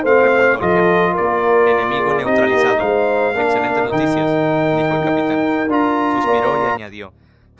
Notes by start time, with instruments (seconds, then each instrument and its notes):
0.00 tuba A3, trombone C4, horn C5, trumpet F5
0.58 tuba F3, trombone F4, horn A4, trumpet D#5
1.11 horn A#4, trumpet D5
1.19 tuba A#3
1.95 horn G#4
2.23 tuba C4, trombone D#4, horn G4, trumpet D#5
2.51 tuba A#3
2.79 tuba G#3, horn C5, trumpet F5
3.33 tuba A#3, trombone D4, horn A#4
3.89 tuba D#3, trombone D#4, trumpet G5
5.00 tuba D#4
5.68 tuba D4, trombone F4, trumpet A#5
6.23 tuba A#3, horn D5